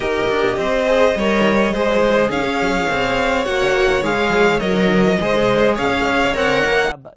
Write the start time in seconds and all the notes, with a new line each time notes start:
0.00 D#4 G4 A#4 D#5
0.29 D4
0.56 C4 C5
0.86 G#4
1.15 G3 A#4 C#5
1.73 G#3 G#4 C5
2.29 C#4 C#5 F5
2.89 C4
3.45 A#3 F#4 F#5
4.02 G#3 G#4 F5
4.59 F#3 A#4 D#5
5.20 G#3 G#4 C5
5.74 C#4 C#5 F5
6.34 C4 A#4 F#5
6.65 A#3